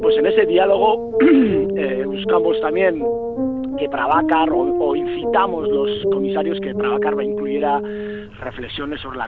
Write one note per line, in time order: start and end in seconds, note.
0.00 0.74 A3
0.74 1.11 A#3
1.11 1.48 A3
1.49 2.24 G3
2.24 2.99 A3
3.00 3.36 A#3
3.36 3.72 C4
3.72 4.09 C#4
4.12 4.50 D#4
4.51 5.22 F4
5.22 5.59 A#3
5.60 5.97 G#3
6.02 6.73 G3
6.73 8.23 G#3